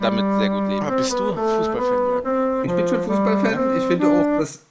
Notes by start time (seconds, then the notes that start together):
0.00 G3
0.87 C4
1.09 B3
1.36 A3
1.76 B3
2.23 C4
2.66 F3
3.07 G3
3.55 C4
3.98 D4